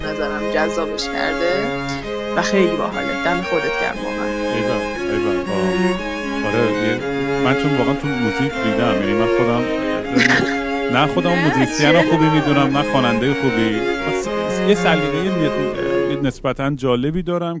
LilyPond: <<
  \new Staff \with { instrumentName = "violin" } { \time 4/4 \tempo 4 = 118 dis''2 f''2 | dis''4.~ dis''16 f''4 g''4 gis''16~ | gis''2~ gis''8. ais''4 gis''16~ | gis''4~ gis''16 fis''8 f''2 fis''16~ |
fis''8. f''8 dis''8 cis''4 dis''4 f''16~ | f''2 gis''2 | g''4 gis''4 fis''4 f''4 | dis''4 f''8. fis''16 dis''4 cis''4 | }
  \new Staff \with { instrumentName = "violin" } { \time 4/4 c''2 cis''2 | c''4.~ c''16 cis''2 c''16~ | c''4.~ c''16 cis''2~ cis''16~ | cis''8. c''4 gis'2 ais'16~ |
ais'8. c''4 ais'4. gis'8.~ | gis'2. ais'8 c''8 | cis''4 c''4 ais'4 gis'8 ais'8 | c''4 cis''4 c''4 gis'4 | }
  \new Staff \with { instrumentName = "viola" } { \time 4/4 gis'1~ | gis'2~ gis'8. ais'4 dis'16~ | dis'4.~ dis'16 f'4 fis'8 f'8 dis'16~ | dis'16 cis'8 dis'4 cis'2~ cis'16~ |
cis'8. c'4 f'4 dis'4 cis'16~ | cis'2 dis'2~ | dis'2 cis'8 dis'8 f'8 fis'8 | gis'2 fis'16 f'16 fis'8 f'4 | }
  \new Staff \with { instrumentName = "cello" } { \time 4/4 gis2 cis'4 cis4 | gis4.~ gis16 cis'4 ais4 gis16~ | gis4.~ gis16 cis'4 fis4 gis16~ | gis4.~ gis16 cis4 cis'4 ais16~ |
ais8. a4 ais4 c'4 cis'16~ | cis'2. dis'4 | dis4 gis4 ais8 c'8 cis'4 | gis8 fis8 f8 cis8 gis4 cis4 | }
>>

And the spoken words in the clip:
نظرم جذابش کرده و خیلی باحاله. دم خودت گرم واقعا. ایول ایول. آم، آره من چون واقعا تو موزیک ریدم یعنی من خودم نه خودم musician؟ خوبی می‌دونم نه خواننده خوبی. but یه سلیقه نسبتا جالبی دارم